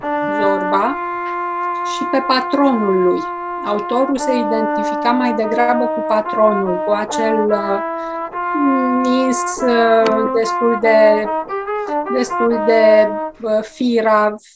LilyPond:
\new Staff \with { instrumentName = "trombone" } { \time 4/4 \tempo 4 = 144 d'2 f'2~ | f'1~ | f'2 d'2~ | d'4 dis'2 f'4 |
dis'4 d'4 e'2 | f'2. e'4 | c'4 f'4 d'4 dis'8 g'8 | gis'8 d'8 g'8 f'8 dis'2 | }